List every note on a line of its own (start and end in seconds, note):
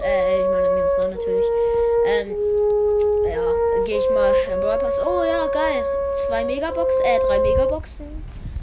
0.00 1.11 C#5
1.14 2.25 A#4
2.26 3.33 G#4
3.33 3.88 A#4
3.90 4.44 C5
4.44 6.67 C#5
6.68 7.76 C5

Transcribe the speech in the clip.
Äh, ich meine minus 9 natürlich. Ähm, ja, gehe ich mal im Brawl Pass. Oh ja, geil. Zwei Megaboxen, äh, drei Megaboxen.